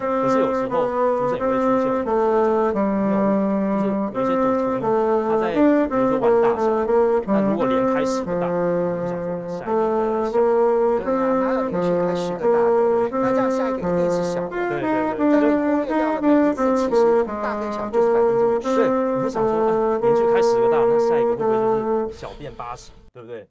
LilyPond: \new Staff \with { instrumentName = "bassoon" } { \time 4/4 \tempo 4 = 87 c'4 b4 c'4 a4 | g2 c'4 a4 | d'8 c'8 ais8 a8 ais8 g8 c'4 | f2 a4 ais4 |
c'4 f4 ais4 c'4 | f4 f'8 dis'8 d'4 dis'8 d'8 | c'8 ais8 gis4 ais4 c'4 | a4 ais2 a4 | }